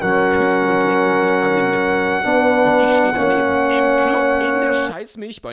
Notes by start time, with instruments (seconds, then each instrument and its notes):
0.00 tuba F#3, trombone C#4, horn A#4, trumpet F#5
2.23 tuba B3, trombone D4, horn B4
3.14 tuba A#3, trombone C#4, horn C#5